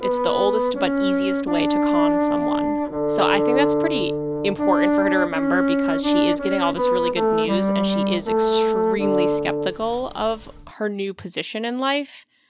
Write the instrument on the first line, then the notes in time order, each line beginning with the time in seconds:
bassoon
0.00 B3
0.73 C#4
1.45 D4
2.90 D3
4.57 D4
5.29 C#4
6.02 D4
6.37 C#4
6.75 B3
7.14 A3
7.46 G3
8.25 A3
8.97 D3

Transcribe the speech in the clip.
It's the oldest but easiest way to con someone. So I think that's pretty important for her to remember because she is getting all this really good news and she is extremely skeptical of her new position in life